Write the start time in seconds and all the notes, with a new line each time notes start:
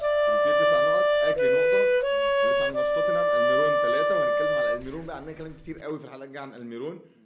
0.00 D5
1.36 B4
2.02 C#5
2.73 D5